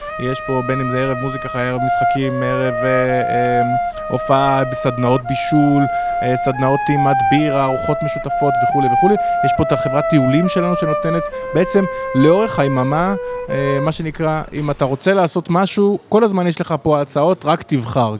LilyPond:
\new Staff \with { instrumentName = "flute" } { \time 4/4 \tempo 4 = 138 dis''1 | f''4 cis''4 dis''4 f''4~ | f''4 dis''2. | f''2. gis''4 |
g''4 e''2 f''4 | g''4 f''4 e''2 | d''2 c''2~ | c''2 b'4 c''4 | }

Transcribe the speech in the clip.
יש פה בין אם זה ערב מוזיקה, ערב משחקים, ערב אה, אה, הופעה בסדנאות בישול, אה, סדנאות טעימת בירה, ארוחות משותפות וכולי וכולי. יש פה את החברת טיולים שלנו שנותנת בעצם לאורך היממה מה שנקרא, אם אתה רוצה לעשות משהו, כל הזמן יש לך פה הצעות, רק תבחר.